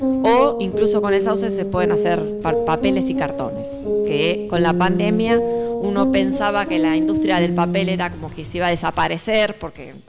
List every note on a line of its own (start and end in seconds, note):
0.00 0.35 C4
0.35 0.70 A#3
0.71 1.06 G#3
1.06 1.76 G3
1.76 2.45 G#3
2.46 2.80 A#3
2.80 3.14 C4
3.14 3.83 C#4
3.83 4.53 G#3
4.53 5.23 F3
5.26 5.96 A#3
5.96 6.31 C4
6.31 6.65 C#4
6.65 7.34 D#4
7.34 8.04 F3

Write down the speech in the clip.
o incluso con el sauce se pueden hacer pa- papeles y cartones, que con la pandemia uno pensaba que la industria del papel era como que se iba a desaparecer porque